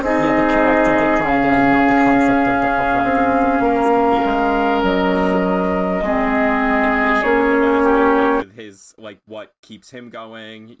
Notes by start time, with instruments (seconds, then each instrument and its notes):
0.00 bassoon C4, clarinet D#4, oboe G#4, flute D#5
1.22 bassoon C#4, clarinet C#4, flute F5
3.03 bassoon C4
3.60 bassoon A#3, oboe A#4
4.25 bassoon G#3
4.82 bassoon F#3, flute D#5
6.02 bassoon G#3, clarinet C4, oboe G#4
7.22 bassoon A#3, clarinet C#4, flute C#5
7.83 oboe G4